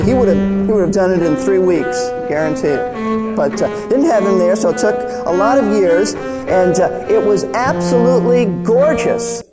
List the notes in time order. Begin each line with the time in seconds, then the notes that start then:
0.00 G3
1.17 C4
1.77 B3
2.36 C4
2.65 B3
2.94 A3
3.54 G#3
4.12 A3
4.70 B3
5.29 C#4
5.86 D4
6.18 C4
6.49 B3
7.05 C4
7.65 F3
8.84 A#3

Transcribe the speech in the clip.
He would have he would have done it in three weeks, guarantee it but uh, didn't have him there, so it took a lot of years, and uh, it was absolutely gorgeous.